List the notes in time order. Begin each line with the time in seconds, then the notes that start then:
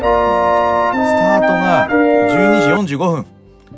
0.00 A#3 F4 D5 A#5
0.92 C4 D#4 D#5 A5
1.41 G5
1.88 D4 A#4 D5 F5
2.33 G#4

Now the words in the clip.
えっ、ー、とね、スタートが12時45分